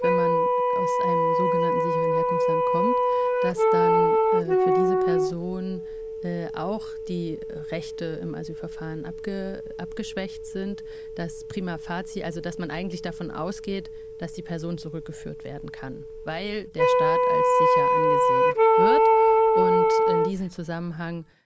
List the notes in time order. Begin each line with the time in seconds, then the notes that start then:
0.00 B4
3.54 A4
4.44 F#4
5.31 A4
16.77 B4
18.54 A4